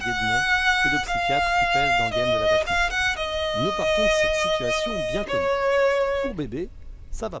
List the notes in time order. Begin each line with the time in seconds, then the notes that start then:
0.00 F#5
1.07 F5
2.11 D#5
2.67 F5
2.90 F#5
3.16 D#5
5.27 C#5